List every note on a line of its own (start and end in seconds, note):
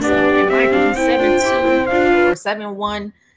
0.00 0.49 B3
0.00 0.47 D4
0.00 0.93 G4
0.00 0.49 D5
0.48 0.70 C4
0.48 1.18 C4
0.48 0.72 E5
0.70 0.94 D4
0.70 0.96 F5
0.93 1.19 E4
0.93 2.11 C5
0.93 1.86 G5
1.18 1.40 D4
1.18 1.42 F4
1.40 1.64 E4
1.40 1.62 G4
1.62 1.89 C4
1.62 1.86 E4
1.86 2.34 D4
1.86 2.34 F4
1.86 2.33 F5
2.13 2.34 B4